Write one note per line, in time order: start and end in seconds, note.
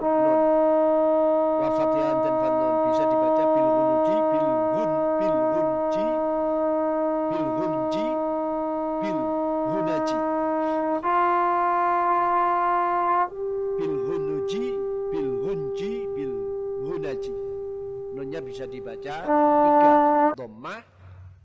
0.00 11.02 D#4
11.02 13.28 F4
13.28 19.22 G4
19.23 20.34 D4